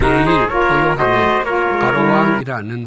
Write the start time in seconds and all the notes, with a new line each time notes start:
0.00 D#4 F#4 A#4
0.25 G#4 C5
0.48 A#3 F4 A#4 C#5
0.96 A3 F#4 C5 D#5
1.42 A#3 F4 A#4 C#5
1.71 G#3
1.92 G3 E4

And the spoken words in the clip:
매일 포효하는 바로왕이라는